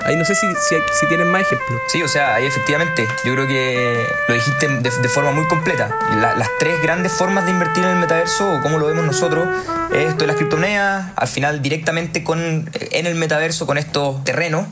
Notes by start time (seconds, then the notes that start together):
0.00 E5
0.54 D5
1.59 C5
3.74 D5
4.84 B4
5.34 C5
5.61 B4
5.89 A4
6.44 B4
6.98 A4
8.86 G#4
9.10 F#4
9.67 E4
9.89 F#4
10.17 G#4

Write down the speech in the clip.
Ahí no sé si, si, tienen más ejemplos. Sí, o sea, ahí efectivamente, yo creo que lo dijiste de, forma muy completa. las tres grandes formas de invertir en el metaverso, o como lo vemos nosotros, es esto de las criptomonedas, al final directamente con, en el metaverso con estos terrenos,